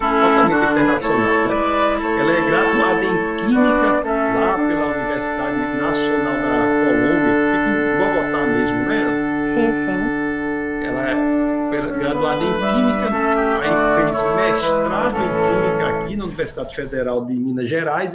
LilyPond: <<
  \new Staff \with { instrumentName = "flute" } { \time 4/4 \tempo 4 = 119 a'4. b'8 cis''4 d''4 | cis''2. d''4 | e''4 fis''2.~ | fis''1~ |
fis''1~ | fis''1~ | fis''4 e''2 d''4 | cis''4 b'4 a'2 | }
  \new Staff \with { instrumentName = "oboe" } { \time 4/4 e'4 fis'8 gis'8 a'4 b'4 | a'2. fis'4 | a'1~ | a'1~ |
a'1~ | a'1 | b'2 a'8 g'8 fis'4 | e'4. d'8 cis'2 | }
  \new Staff \with { instrumentName = "clarinet" } { \time 4/4 cis'4 d'4 e'2~ | e'2. d'4 | cis'4 d'2.~ | d'1~ |
d'1~ | d'1~ | d'2 cis'4 a4~ | a4 gis4 e2 | }
  \new Staff \with { instrumentName = "bassoon" } { \time 4/4 a4 d4 a4 gis4 | a2. b4 | a4 d'2 d4~ | d1~ |
d1~ | d2 d'4. cis'8 | b8 a8 g4 a4 d4 | a4 e4 a,2 | }
>>